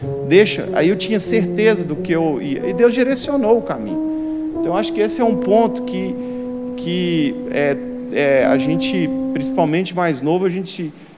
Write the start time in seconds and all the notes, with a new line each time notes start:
0.01 C#3
0.65 F#3
1.25 F3
1.95 F#3
2.57 B3
3.24 C#4
3.87 D#4
4.54 E4
5.18 B3
8.40 C4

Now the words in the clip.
Deixa. Aí eu tinha certeza do que eu ia. E Deus direcionou o caminho. Então, acho que esse é um ponto que, que é, é, a gente, principalmente mais novo, a gente